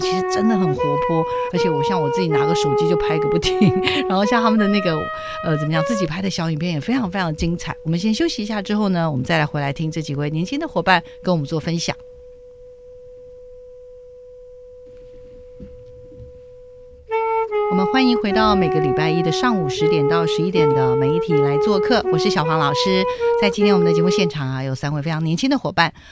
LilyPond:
\new Staff \with { instrumentName = "saxophone" } { \time 4/4 \tempo 4 = 79 fis'4 b'4 ais'4 gis'4~ | gis'8 fis'4 b'8 dis''4. cis''8 | b'1~ | b'1~ |
b'1~ | b'2~ b'8 a'8 gis'4 | fis'2 gis'4 a'4 | gis'4 fis'8 b'4 ais'8 gis'4 | }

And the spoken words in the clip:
其实真的很活泼，而且我像我自己拿个手机就拍个不停，然后像他们的那个呃怎么样，自己拍的小影片也非常非常精彩。我们先休息一下之后呢，我们再来回来听这几位年轻的伙伴跟我们做分享。我们欢迎回到每个礼拜一的上午十点到十一点的媒体来做客，我是小黄老师。在今天我们的节目现场啊，有三位非常年轻的伙伴，